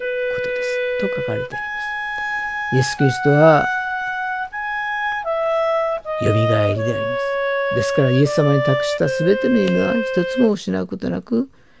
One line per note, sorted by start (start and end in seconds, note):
0.00 1.50 B4
1.50 2.98 G#5
2.98 4.48 F#5
4.51 5.24 G#5
5.24 5.99 E5
6.04 6.76 D#5
6.76 8.25 C#5
8.25 9.00 D5
9.00 10.49 C5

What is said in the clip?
ことです。と書かれてあります。イエス・キリストはよみがえりであります。ですからイエス様に託した全ての夢は一つも失うことなく